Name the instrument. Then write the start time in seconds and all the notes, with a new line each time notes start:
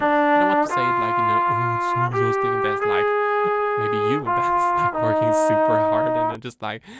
trombone
0.00 D4
0.70 F4
2.12 G4
2.80 G#4
4.25 F4
4.93 D#4